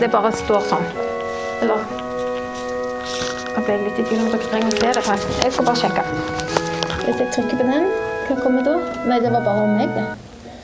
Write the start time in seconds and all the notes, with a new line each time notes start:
0.00 F#3 C#4 A#4 F#5
0.46 G#3 B4
0.92 A#3 F#4 C#5 E5
1.87 B3 B4 D#5
4.17 A#3
4.63 G#3 G#4
5.07 F#3
5.52 E3 F#4 F#5
6.02 D#3
6.46 E3 G#4 G#5
6.96 F#3 F#4
7.38 G#3 E4
7.84 A3
8.34 B3 F#5
8.76 E5
9.24 B2 D#4 F#5
9.70 A4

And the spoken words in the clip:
Det bare står sånn. Eller Nå ble jeg litt i tvil om dere trenger å se det, forresten. Jeg skal bare sjekke. Hvis jeg trykker på den, hva kommer da? Nei, det var bare om meg, det.